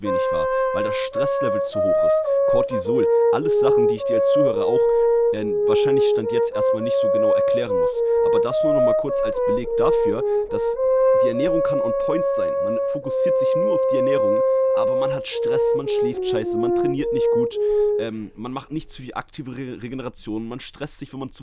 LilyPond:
\new Staff \with { instrumentName = "horn" } { \time 4/4 \tempo 4 = 106 c''2 cis''4 dis''4 | cis''8. c''16 ais'4 gis'4 cis''4 | ais'4. gis'4. ais'8 c''8 | cis''4. b'8 ais'4 dis''4 |
cis''8 b'8 ais'4 gis'8 ais'8 c''4 | cis''2. c''4~ | c''2. ais'4 | gis'8 fis'8 f'4 ais'4 gis'4 | }